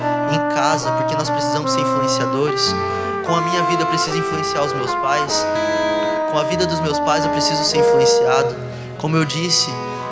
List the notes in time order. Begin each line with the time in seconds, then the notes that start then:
0.00 D4
0.83 D#4
1.24 D4
1.61 C4
2.47 G4
3.26 F4
4.09 G4
4.87 F4
5.29 D#4
6.90 D4
7.72 A#3